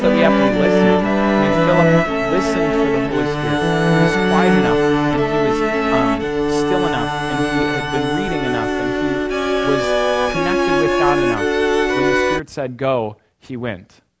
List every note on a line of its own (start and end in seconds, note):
0.00 0.52 G3
0.00 0.25 B3
0.00 0.53 B4
0.00 1.04 D5
0.25 0.50 C#4
0.50 0.99 F#3
0.50 2.05 D4
0.50 1.03 A4
0.99 1.51 G3
0.99 2.06 B4
0.99 3.10 E5
1.54 2.05 E3
2.05 3.09 A3
2.05 3.10 C#4
2.05 9.29 A4
3.10 3.61 D3
3.10 5.70 D4
3.10 5.17 F#5
3.61 4.12 E3
4.14 4.65 F#3
4.66 5.18 D3
5.17 6.21 A3
5.17 6.19 E5
5.71 6.19 C#4
6.19 8.28 D3
6.19 8.26 D4
6.19 9.30 F#5
8.27 9.29 D4
8.27 10.33 F#4
9.29 9.80 C#4
9.29 10.33 D5
9.29 11.36 G#5
9.80 10.31 B3
10.33 10.84 C#4
10.33 11.36 F4
10.33 11.36 C#5
10.86 12.40 D4
11.36 12.40 F#4
11.36 11.89 A4
11.36 12.39 F#5
11.89 12.40 B4